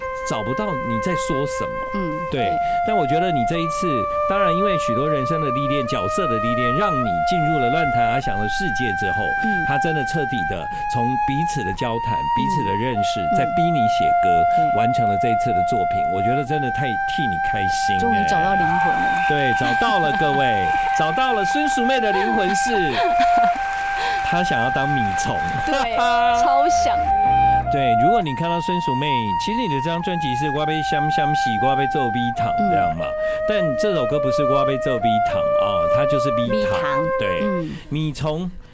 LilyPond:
\new Staff \with { instrumentName = "flute" } { \time 4/4 \tempo 4 = 51 c''2 f''4 d''4~ | d''4 dis''4 f''4 g''4~ | g''4 gis''4 ais''4 f''4~ | f''2 g''2~ |
g''2.~ g''8 f''8 | g''2 f''4 g''8 f''8 | ais''4. gis''8 g''4. f''8 | dis''4 d''8 dis''16 f''16 d''4 c''4 | }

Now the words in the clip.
找不到你在说什么，嗯，对。但我觉得你这一次，当然因为许多人生的历练、角色的历练，让你进入了乱谈阿翔的世界之后，嗯，他真的彻底的从彼此的交谈、彼此的认识，在逼你写歌，完成了这一次的作品。我觉得真的太替你开心，终于找到灵魂了。对，找到了各位， 找到了孙淑妹的灵魂是，他想要当米虫， 对，超想。对，如果你看到孙淑妹，其实你的这张专辑是瓜被香香洗，瓜被皱逼糖这样嘛。但这首歌不是瓜被皱逼糖啊，它就是逼糖。对，嗯，米虫，